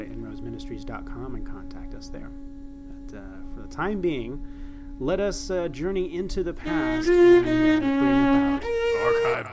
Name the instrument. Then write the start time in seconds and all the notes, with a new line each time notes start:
viola
0.00 C#4
6.65 D#4
7.05 F4
7.45 D#4
7.81 C#4
8.62 A#4